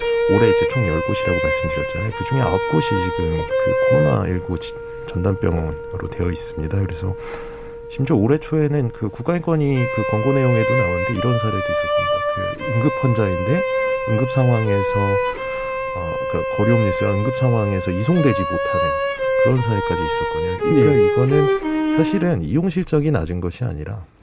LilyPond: \new Staff \with { instrumentName = "violin" } { \time 4/4 \tempo 4 = 86 ais'4 c''2 ais'4~ | ais'4 c''4 ais'2~ | ais'1~ | ais'2 c''2 |
d''2 c''2~ | c''4 b'4 c''2~ | c''2 cis''4. c''8 | ais'4. gis'4 g'8 dis'4 | }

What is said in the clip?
올해 이제 총 열곳이라고 말씀드렸잖아요. 그 중에 아홉 곳이 지금 그 코로나19 전담병원으로 되어 있습니다. 그래서 심지어 올해 초에는 그 국가인권이 그 권고 내용에도 나오는데 이런 사례도 있었습니다. 그 응급 환자인데 응급 상황에서 어, 그러니까 거리옴 뉴스가 응급 상황에서 이송되지 못하는 그런 사례까지 있었거든요. 그러니까 예. 이거는 사실은 이용 실적이 낮은 것이 아니라